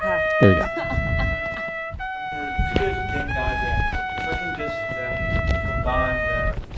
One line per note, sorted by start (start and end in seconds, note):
0.00 0.64 D#5
0.64 1.94 E5
1.98 3.27 F#5
3.27 3.92 G#5
3.92 4.57 F#5
4.58 5.86 E5
5.86 6.51 D#5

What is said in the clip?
There we go. today's Venn diagram, if I can just um, combine the